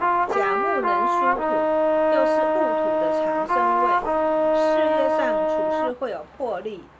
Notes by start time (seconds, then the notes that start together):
0.00 F4
0.32 G4
0.83 F4
1.37 D#4
3.48 F4
4.05 D#4